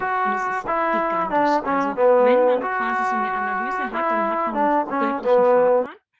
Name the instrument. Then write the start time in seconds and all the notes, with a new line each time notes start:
trombone
0.00 F#4
0.66 E4
1.30 D4
1.64 C#4
1.96 B3
2.61 F#4
3.92 E4
4.53 D4
4.89 C#4
5.22 B3